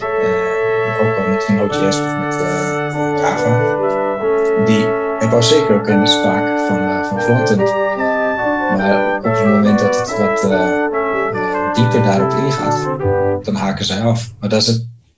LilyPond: <<
  \new Staff \with { instrumentName = "trumpet" } { \time 4/4 \tempo 4 = 143 e''1 | fis''1~ | fis''4 e''2.~ | e''2 fis''2~ |
fis''4 g''4 ais''4 a''4~ | a''4 g''4 e''4 d''4 | e''4 fis''4 e''4 d''8 c''8 | b'4 a'2 g'4 | }
  \new Staff \with { instrumentName = "horn" } { \time 4/4 cis''1 | d''2. a'4 | b'2 a'2~ | a'1~ |
a'4 ais'8 c''8 d''4 dis''4 | d''8 c''8 b'4 cis''4 b'4 | a'1 | g'2 fis'4 d'4 | }
  \new Staff \with { instrumentName = "trombone" } { \time 4/4 a'1~ | a'2. d'4~ | d'2 cis'2~ | cis'2 d'2~ |
d'2 g'2 | fis'4 d'4 a'8 g'8 fis'4 | e'4 d'4 cis'4 d'4~ | d'4 e'4 d'8 c'8 b4 | }
  \new Staff \with { instrumentName = "tuba" } { \time 4/4 a1 | d2. d'8 cis'8 | b8 a8 g4 a2~ | a2 d'2~ |
d'4 ais8 a8 g4 c'4 | d'4 g4 a4 b4 | cis'4 d'4 a8 g8 fis4 | g4 c4 d4 g,4 | }
>>